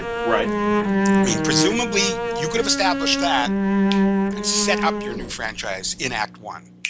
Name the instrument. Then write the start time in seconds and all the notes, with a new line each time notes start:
cello
0.00 A#3
0.43 G#3
0.85 G3
1.28 D#3
1.70 A#3
2.58 C#4
3.45 G3
4.31 G#3